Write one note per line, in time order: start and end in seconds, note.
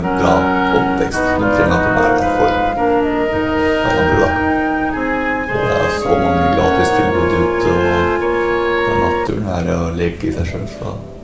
0.00 1.10 F#3
0.00 1.09 C#4
0.00 1.11 A#4
0.00 1.10 F#5
1.09 1.94 B3
1.09 2.73 D#4
1.09 1.38 F#4
1.09 1.38 D#5
1.40 1.67 F4
1.40 1.68 D5
1.68 2.20 F#4
1.68 1.93 D#5
1.93 2.21 A#3
1.93 3.02 F5
2.20 2.76 G#3
2.20 2.75 B4
2.74 3.29 A#3
2.74 3.28 D4
2.74 4.92 A#4
3.02 3.83 D#5
3.29 4.38 D#3
3.29 5.47 D#4
3.83 4.91 G5
4.38 4.93 D#4
4.91 5.48 C4
4.91 5.46 G#4
4.91 6.00 G#5
5.47 6.02 G#3
5.47 6.56 G#4
5.47 6.00 C5
6.00 6.57 C#4
6.00 7.64 C#5
6.00 6.56 F5
6.56 7.80 A#3
6.56 6.85 C#4
6.56 7.11 F#5
6.86 7.11 D#4
7.11 9.27 F4
7.11 8.77 G#5
7.64 8.19 C5
7.80 8.19 A3
8.19 9.27 A#3
8.19 9.27 C#5
8.77 9.27 A#5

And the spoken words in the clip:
bra oppvekst. De trenger at de er der for hverandre, da. Og det er jo så mange gratistilbud ute, og, og naturen er å leke i seg sjøl, så